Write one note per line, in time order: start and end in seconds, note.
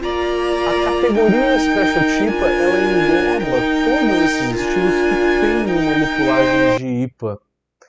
0.00 1.15 A#3
0.00 1.13 F4
0.00 1.16 D5
0.00 1.14 A#5
1.14 2.27 D#4
1.14 2.28 D#4
1.14 6.25 A#4
1.14 2.26 G5
2.26 3.40 D4
2.26 3.42 F4
2.26 3.39 G#5
3.39 4.50 D#4
3.39 4.55 D#4
3.39 4.53 G5
4.50 5.66 D4
4.50 5.64 F4
4.50 5.67 G#5
5.66 6.78 D#4
5.66 6.78 G5
6.26 6.78 C5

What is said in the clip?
a categoria Special Tipa ela engloba todos esses estilos que têm uma lupulagem de IPA